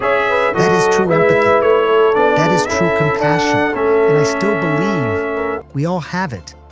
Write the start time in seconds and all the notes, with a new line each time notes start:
0.00 C#4 G#4 C#5 E5
0.29 B4
0.54 F#3 F#4 A4 D#5
1.05 G#3 E4 B4 E5
1.61 A3 C#5
1.85 A4
2.14 B3 D4 D5
2.41 G#4
2.64 E4 A4 E5
2.71 C#4
3.18 D4 F#5
3.73 A3 C#4 E5
5.35 A#4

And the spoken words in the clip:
That is true empathy. That is true compassion. And I still believe we all have it